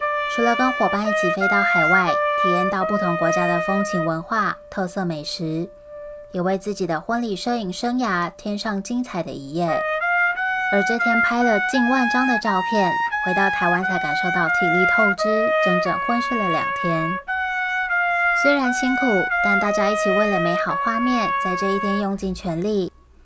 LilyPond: \new Staff \with { instrumentName = "trumpet" } { \time 4/4 \tempo 4 = 87 d''4. dis''8 f''4 d''4 | dis''2 d''2~ | d''1~ | d''2 dis''8 f''8 fis''4 |
f''8 fis''8 gis''4 ais''4 gis''4 | fis''4 f''4 dis''4 cis''4~ | cis''4 fis''4 f''4 fis''4 | f''8 dis''4. cis''2 | }